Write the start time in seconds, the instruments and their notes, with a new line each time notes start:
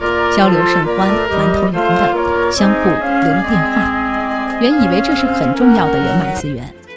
0.00 bassoon A#3, clarinet F4, oboe A#4, flute D5
0.40 bassoon F3, oboe A4, flute C5
0.83 bassoon A#3, oboe A#4, flute D5
1.07 bassoon A3
1.27 bassoon G3, clarinet G4, flute D#5
1.71 bassoon A3, clarinet F4, oboe C5, flute F5
2.11 bassoon A#3, oboe A#4, flute C#5
2.55 bassoon C4, clarinet D#4, oboe G#4, flute D#5
2.98 bassoon C#4, clarinet C#4, flute F5
3.42 bassoon G#3, clarinet C4, flute D#5
4.70 clarinet C#4, bassoon C#4, flute F5
5.15 bassoon C4
5.54 bassoon A#3, oboe A#4, flute F#5
6.00 bassoon F#3
6.32 clarinet D#4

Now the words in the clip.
交流甚欢，蛮投缘的，相互留了电话。原以为这是很重要的人脉资源，